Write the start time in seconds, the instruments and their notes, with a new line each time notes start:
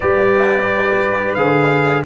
0.00 tuba G3, trombone G4, horn B4, trumpet D5
1.34 tuba D3, trombone G#4, trumpet F5